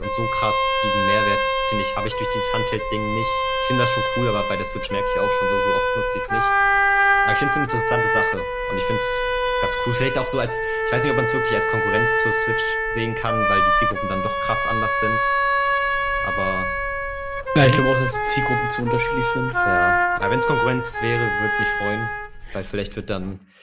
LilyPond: \new Staff \with { instrumentName = "oboe" } { \time 4/4 \tempo 4 = 86 c''2. b'4 | c''2. b'4~ | b'4 g'2 a'4 | b'2. a'4~ |
a'2. d''4 | cis''1~ | cis''4 c''4 gis'4 ais'4 | f'4 ais'4 gis'2 | }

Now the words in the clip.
Und so krass diesen Mehrwert, finde ich, habe ich durch dieses Handheld-Ding nicht. Ich finde das schon cool, aber bei der Switch merke ich auch schon so, so oft nutze ich es nicht. Aber ich finde es eine interessante Sache und ich finde es ganz cool. Vielleicht auch so als, ich weiß nicht, ob man es wirklich als Konkurrenz zur Switch sehen kann, weil die Zielgruppen dann doch krass anders sind. Aber ja, ich glaube auch, dass die Zielgruppen zu unterschiedlich sind. Ja, aber wenn es Konkurrenz wäre, würde mich freuen, weil vielleicht wird dann